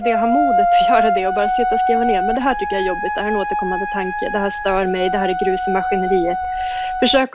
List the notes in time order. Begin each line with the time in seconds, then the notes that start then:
0.00 F5
1.17 F#5
2.39 G#5
4.79 F#5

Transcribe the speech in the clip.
det ha modet att göra det och bara sitta och skriva ner. Men det här tycker jag är jobbigt. Det här är en återkommande tanke. Det här stör mig. Det här är grus i maskineriet. Försök